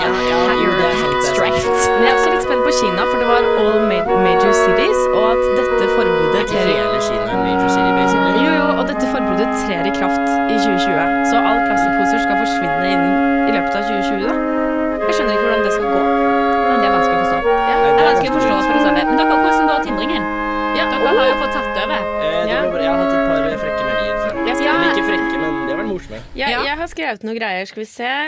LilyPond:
<<
  \new Staff \with { instrumentName = "flute" } { \time 4/4 \tempo 4 = 74 dis''4. e''8 fis''4 dis''4~ | dis''8 e''8 fis''8 e''8 dis''2 | e''4 fis''4 dis''2 | f''1~ |
f''4. dis''2 f''8~ | f''4. g''4 gis''4 g''8~ | g''8 gis''2~ gis''8 dis''4 | e''4 dis''4 cis''2 | }
  \new Staff \with { instrumentName = "oboe" } { \time 4/4 b'2 cis''4 b'4~ | b'4 cis''4 b'2~ | b'4 ais'2 gis'4~ | gis'1~ |
gis'2~ gis'8 c''4 cis''8~ | cis''2~ cis''8 c''4 ais'8~ | ais'8 c''2.~ c''8 | cis''4 c''4 gis'2 | }
  \new Staff \with { instrumentName = "clarinet" } { \time 4/4 fis'1 | gis'4 fis'2. | gis'4 cis'2 c'4 | cis'1~ |
cis'4. dis'4 gis'4.~ | gis'4. ais'4 dis'4.~ | dis'2~ dis'8 gis'4.~ | gis'2 e'2 | }
  \new Staff \with { instrumentName = "bassoon" } { \time 4/4 b,4 b4 ais4 b4 | ais8 gis8 ais4 b4 ais4 | gis4 fis2 gis4 | cis2.~ cis8 cis'8~ |
cis'4. c'4 gis4 cis'8~ | cis'8 c'4 ais4 c'8 d'8 dis'8~ | dis'8 gis2.~ gis8 | cis'4 gis4 cis2 | }
>>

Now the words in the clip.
Ja, ja, jo, det er sant, det er sant. Men jeg er også litt spent på Kina, for det var all ma- major cities, og at dette forbudet Er ikke trer hele Kina en major city, basically? Jo, jo, og dette forbudet trer i kraft i 2020. Så all plastikkposer skal forsvinne innen, i løpet av 2020, da. Jeg skjønner ikke hvordan det skal gå. Ja, det er vanskelig å forstå. Ja. Nei, Det er vanskelig å forstå dyrt. for oss alle. Men dere, hvordan går tindringen? Ja, Dere oh! har jo fått tatt over. Eh, det Ja. går. Jeg har hatt et par eh, frekke meldinger, tror jeg. Jeg skal- Eller ikke frekke, men de har vært morsomme. Jeg, Ja. jeg har skrevet noen greier, skal vi se,